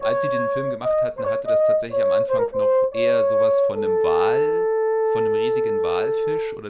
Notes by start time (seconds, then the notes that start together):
0.00 C#5
0.82 D#5
1.16 C5
1.23 C#5
1.44 D#5
1.89 C#5
2.28 C5
2.38 A#4
2.52 C5
2.92 C#5
3.73 A4